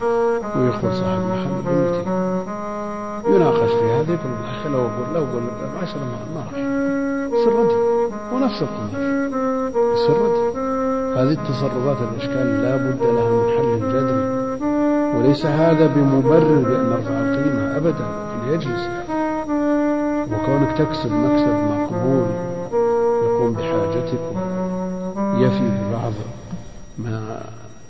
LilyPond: \new Staff \with { instrumentName = "bassoon" } { \time 4/4 \tempo 4 = 74 ais8 gis8 fis4 f8 fis8 gis4 | ais4 gis2. | cis'4 ais4 gis4 cis'8 c'8 | ais4 c'4 gis4 cis'4 |
ais4 c'4 d'4 dis'4 | ais8 c'8 cis'4 gis4 f'8 dis'8 | d'4 dis'4 d'4 f4 | ais4 e4 fis4 g4 | }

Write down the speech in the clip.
ويقول صاحب المحل بمئتين يناقش في هذا يقول والله أخي لو أقول لو أقول بعشرة ما, ما راح يصير ردي. ونفس القماش. يصير ردي. هذه التصرفات الإشكال لا بد لها من حل جذري. وليس هذا بمبرر بأن نرفع القيمة أبدا. خليه يجلس يا أخي. وكونك تكسب مكسب مقبول يقوم بحاجتك ويفي ببعض ما